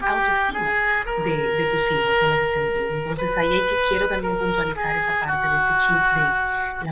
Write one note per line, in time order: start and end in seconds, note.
0.00 0.53 G4
0.53 1.05 G#4
1.05 3.15 A#4
3.17 4.22 B4
4.22 4.75 A#4
4.75 5.27 G#4
5.27 6.85 F#4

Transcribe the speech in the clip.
autoestima de, tus hijos en ese sentido. Entonces ahí hay que quiero también puntualizar esa parte de ese chip de la